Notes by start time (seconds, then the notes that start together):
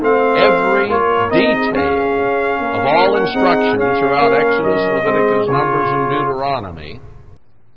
0.00 A3 C4 C5 F5
0.88 A#3 F4 A#4 C#5
1.29 C4 D#4 D#5
1.54 G#4
1.73 C#4 F5
2.59 A#3 A#4
3.13 F#5
3.32 C4 D#4 G#4
3.75 C#4 F5
4.18 A#3 A#4
4.63 F#3 D#5
5.03 G#3 C4 G#4
5.46 C#3 F4 C#5